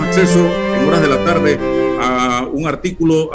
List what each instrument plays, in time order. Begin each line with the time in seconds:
0.00 cello F3, viola A4, violin C5 E5
0.27 violin D5
0.51 cello G3, viola G4
1.07 cello G2, violin B4
1.33 viola F4
1.56 cello C3, viola E4, violin G4 C5